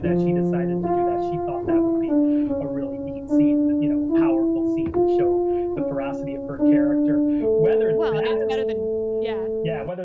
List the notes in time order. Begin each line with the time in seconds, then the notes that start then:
0.02 F3
0.82 F4
1.67 E4
2.08 D4
2.47 C#4
3.29 D4
4.09 E4
4.94 F4
5.75 C#4
6.58 D4
7.40 A3